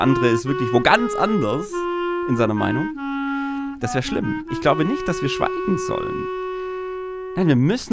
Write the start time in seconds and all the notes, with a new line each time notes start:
0.01 F4
0.43 F#4
0.87 G#4
1.69 F4
2.53 D#4
2.93 C#4
3.79 B3
4.03 C#4
4.20 D#4
4.45 E4
4.63 F#4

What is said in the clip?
andere ist wirklich wo ganz anders in seiner Meinung, das wäre schlimm. Ich glaube nicht, dass wir schweigen sollen. Nein, wir müssen